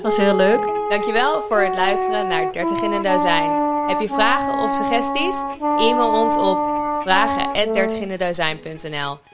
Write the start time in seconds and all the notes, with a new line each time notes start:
0.00 G#4
1.51 F#4
2.57 E4
3.03 D4
4.05 C#4
5.57 D4
7.05 C#4
7.59 A3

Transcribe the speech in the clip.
Was heel leuk. Dankjewel voor het luisteren naar 30 in een dozijn. Heb je vragen of suggesties? E-mail ons op vragen@dertiginendozijn.nl